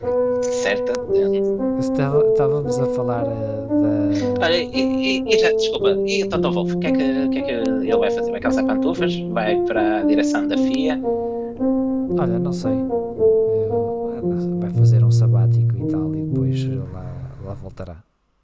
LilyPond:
\new Staff \with { instrumentName = "tuba" } { \time 4/4 \tempo 4 = 114 b2 g4 c'4 | a4 b4 cis'4 d'4 | b4 c'4 a4 g4 | f4 c'4 cis'8 c'8 ais4 |
c'4 f4 f'8 e'8 d'4 | c'4 ais4 c'4 f4 | c'8 ais8 a4 ais4 f4 | ais,2 dis4 c4 | }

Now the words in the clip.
Certo? Estava- Estávamos a falar eh, da. Olha, e, e- já, desculpa, e o Toto Wolff, o que, é que, que é que ele vai fazer? Vai calçar pantufas? Vai para a direção da FIA? Olha, não sei. Eu- sei, vai fazer um sabático e tal, e depois lá, lá voltará.